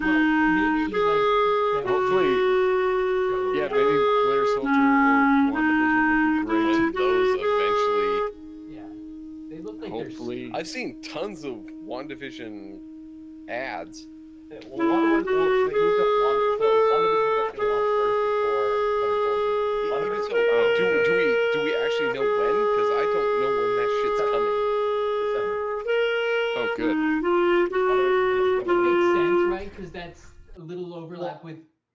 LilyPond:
\new Staff \with { instrumentName = "clarinet" } { \time 4/4 \tempo 4 = 65 dis'4 gis'4 fis'2 | gis'4 cis'4 dis'4 e'8 fis'8 | gis'4 dis'2.~ | dis'1 |
e'8 fis'8 gis'4 a'4 gis'4~ | gis'2 ais'2 | gis'1 | ais'4 dis'8 f'8 fis'4 f'4 | }